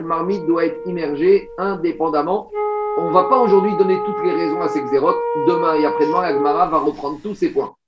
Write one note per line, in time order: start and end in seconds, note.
0.00 2.50 A#4
2.50 5.00 G#4
5.00 6.24 A#4
6.24 6.66 G#4